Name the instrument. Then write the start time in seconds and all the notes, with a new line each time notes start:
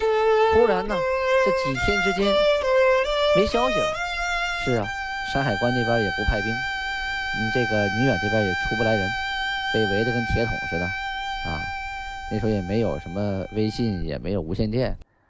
violin
0.00 A4
0.89 C5
1.74 F5
2.22 D5
2.62 C5
3.04 D5
3.52 D#5
3.94 F5
4.82 G5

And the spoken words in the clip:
突然呢，这几天之间没消息了。是啊，山海关那边也不派兵。你这个宁远这边也出不来人，被围得跟铁桶似的啊！那时候也没有什么微信，也没有无线电，